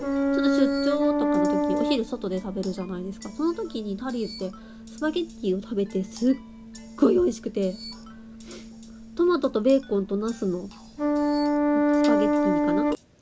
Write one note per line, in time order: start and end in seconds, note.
0.00 0.97 C#4
0.97 1.97 D4
1.97 10.97 A3
10.97 12.95 D4